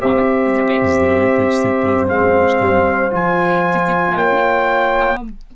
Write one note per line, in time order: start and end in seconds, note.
0.00 2.09 C4
0.00 2.07 G4
0.00 4.14 C5
0.00 2.07 E5
2.07 2.59 G#3
2.07 3.10 C4
2.07 3.12 F5
2.59 3.11 G3
3.10 4.14 F3
3.10 5.17 F4
3.10 4.17 G#5
4.14 5.17 A#3
4.14 5.17 C#5
4.14 5.17 G5